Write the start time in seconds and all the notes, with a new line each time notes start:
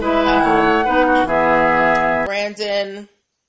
0.00 G#3 E4 B4 E5
0.24 F#5
0.43 A3 C#5
0.84 B3 D#4 B4
1.07 F#4
1.24 E3 B3 G#4 E5